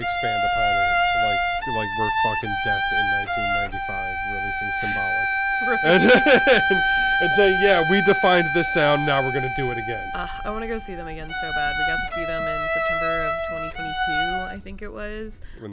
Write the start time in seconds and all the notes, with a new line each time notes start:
0.00 F5
1.61 A5
2.43 G5
3.27 F5
3.71 G5
11.28 F#5
12.10 E5
13.74 F#5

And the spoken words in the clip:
expand upon it like like we're fucking death in 1995 releasing symbolic Right. and, and, and saying yeah we defined this sound now we're to do it again Ugh, I want to go see them again so bad. We got to see them in September of 2022, I think it was. when